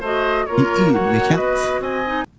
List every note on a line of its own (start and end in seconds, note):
0.00 0.46 A3
0.00 0.47 F#4
0.00 0.45 C5
0.00 0.46 D#5
0.46 1.38 A#3
0.46 0.92 F4
0.46 0.92 A#4
0.46 0.90 C#5
0.91 2.04 F#4
0.91 1.35 C#5
0.91 1.35 F#5
1.35 1.79 B3
1.35 1.80 B4
1.35 1.80 D#5
1.79 2.24 C4
1.79 2.25 D#5
1.79 2.25 G#5
2.05 2.25 D#4